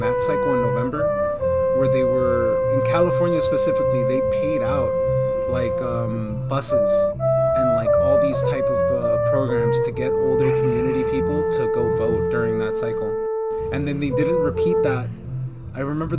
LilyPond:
\new Staff \with { instrumentName = "horn" } { \time 4/4 \tempo 4 = 128 b'2 d''4 c''4~ | c''1~ | c''1~ | c''2~ c''16 d''4 e''8.~ |
e''8. d''4 cis''16 b'16 cis''4 d''8.~ | d''16 ais'4 a'2~ a'8.~ | a'1~ | a'2 b'4 a'4 | }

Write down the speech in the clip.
that cycle in November, where they were in California specifically. They paid out like um, buses and like all these type of uh, programs to get older community people to go vote during that cycle, and then they didn't repeat that. I remember